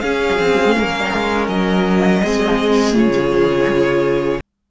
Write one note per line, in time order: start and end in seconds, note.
0.00 0.38 C#4
0.00 2.21 C#4
0.00 0.75 G#4
0.00 1.46 F5
0.38 0.75 C4
0.77 1.13 A#3
0.77 2.21 A#4
1.13 1.48 G#3
1.48 2.21 F#3
1.48 2.94 D#5
2.21 2.94 G#3
2.21 2.94 C4
2.21 4.41 G#4
2.94 4.40 C#3
2.94 4.40 F4
2.94 4.41 C#5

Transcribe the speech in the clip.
I believe that 私は信じています。